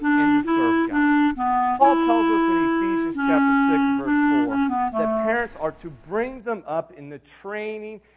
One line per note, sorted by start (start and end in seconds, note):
0.00 0.44 D4
0.44 0.88 E4
0.89 1.34 D4
1.35 1.80 B3
1.80 3.14 E4
3.14 4.03 C#4
4.03 4.47 D4
4.47 4.69 C#4
4.69 4.91 B3
4.91 5.36 A3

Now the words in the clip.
and to serve God. Paul tells us in Ephesians chapter 6 verse 4 that parents are to bring them up in the training